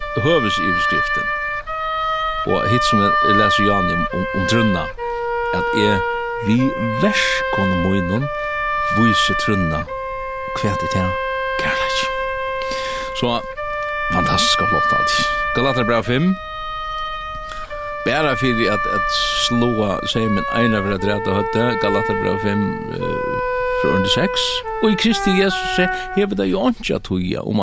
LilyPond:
\new Staff \with { instrumentName = "oboe" } { \time 4/4 \tempo 4 = 73 d''2 dis''4 d''4~ | d''4 c''4 ais'2 | c''2 d''2 | c''1~ |
c''8 d''2. dis''8~ | dis''4. d''2~ d''8~ | d''8 cis''4 a'2~ a'8 | b'2 a'8 g'8 fis'4 | }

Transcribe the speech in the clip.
høvesyverskriften. Og hit som jeg leser Jan om, om, om trunna, at jeg vi verskon moinon vise trunna kvært i tja kærleik. Så fantastisk og flott alt. Galater brev 5 Bæra fyrir at, at slåa seimen eina fyrir at reda høtte, Galater brev 5 uh, fra under 6, og i Kristi Jesus se, hever det jo ikke at hoia om